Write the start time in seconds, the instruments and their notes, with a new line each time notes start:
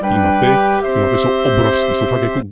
0.00 bassoon G3, clarinet D4, oboe B4, flute G5
0.42 clarinet G4
0.81 bassoon C4, oboe C5, flute E5